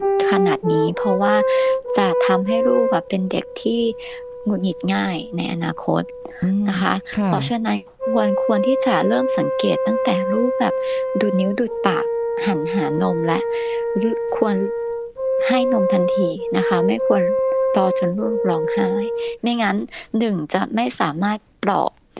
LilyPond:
\new Staff \with { instrumentName = "horn" } { \time 4/4 \tempo 4 = 99 g'4 a'8 b'8 c''4 b'4 | c''4 b'2.~ | b'1~ | b'4~ b'16 c''2~ c''8.~ |
c''2.~ c''16 ais'8.~ | ais'1~ | ais'4 c''2 ais'4 | c''2 ais'2 | }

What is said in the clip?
ขนาดนี้ เพราะว่าจะทำให้ลูกอะเป็นเด็กที่หงุดหงิดง่ายในอนาคตอืมนะคะค่ะเพราะฉะนั้นควรควรที่จะเริ่มสังเกตตั้งแต่ลูกแบบดูดนิ้วดูดปากหันหานมและควรให้นมทันทีนะคะ ไม่ควรรอจนลูกร้องไห้ไม่งั้นหนึ่งจะไม่สามารถปลอบ